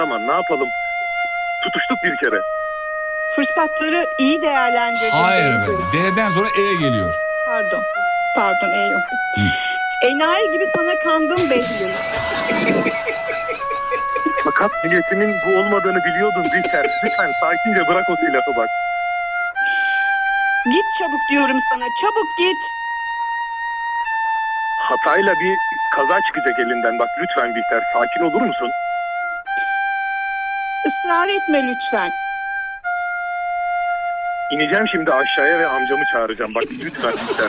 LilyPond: \new Staff \with { instrumentName = "trumpet" } { \time 4/4 \tempo 4 = 53 f''2 dis''2 | f''4 cis''4 dis''4 f''4 | fis''4 dis''4 e''2 | cis''4 e''4 f''2~ |
f''4~ f''16 g''4 a''4 ais''8.~ | ais''4~ ais''16 a''2 f''8.~ | f''2 g''2~ | g''4 f''2 g''4 | }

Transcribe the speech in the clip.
ama ne yapalım? Tutuştuk bir kere. Fırsatları iyi değerlendirdim. Hayır efendim. D'den sonra E geliyor. Pardon. Pardon, iyi yok. Enayi gibi sana kandım Behlül. Fakat niyetimin bu olmadığını biliyordun Bihter. Lütfen sakince bırak o silahı bak. Git çabuk diyorum sana, çabuk git. Hatayla bir kaza çıkacak elinden. Bak lütfen Bihter sakin olur musun? Israr etme lütfen. İneceğim şimdi aşağıya ve amcamı çağıracağım. Bak lütfen Bihter